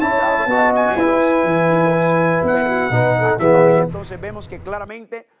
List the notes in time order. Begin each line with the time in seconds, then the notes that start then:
0.00 C#4 E4 C#5 A5
0.46 B3 F#4 D#5
0.75 G#5
0.95 E4 B4
1.44 E3
2.42 B3 F#5
2.67 F#4
2.90 B2 D#4 B4
3.18 A4
3.38 E3 B3 G#4 E5